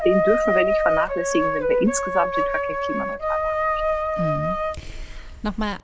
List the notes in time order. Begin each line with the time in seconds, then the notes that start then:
0.00 D#5
1.07 C#5
1.60 B4
1.86 C#5
3.19 D#5